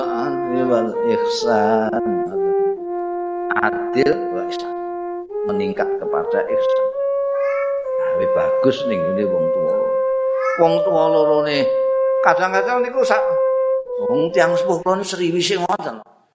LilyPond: \new Staff \with { instrumentName = "horn" } { \time 4/4 \tempo 4 = 130 f'2 ais'4 a'4 | f'4 g'4 f'2~ | f'2.~ f'8 gis'8~ | gis'8 g'8 gis'8 ais'8 c''4 cis''4~ |
cis''4 c''2 cis''4 | c''2. d''4~ | d''4 c''2 b'4 | c''2 b'4 c''4 | }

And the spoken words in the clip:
adli wal ihsan. Adil wa ihsan. Meningkat kepada ihsan. Nah bagus ning ngene wong tuwa. Wong tuwa loro ne kadang-kadang niku sak wong tiyang sepuh kula seriwi sing ngoten